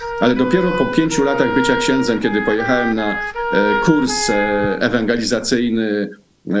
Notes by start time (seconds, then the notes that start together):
0.00 A#4
0.34 B4
1.09 A#4
2.23 G#4
2.57 G4
2.96 G#4
3.34 A#4
4.07 G#4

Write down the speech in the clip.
ale dopiero po pięciu latach bycia księdzem, kiedy pojechałem na kurs ewangelizacyjny